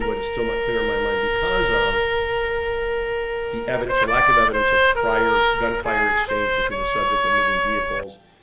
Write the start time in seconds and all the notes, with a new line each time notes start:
0.00 A#4
3.87 C5
4.06 D5
4.52 C5
4.95 A#4
5.84 G#4
6.28 C5
6.70 C#5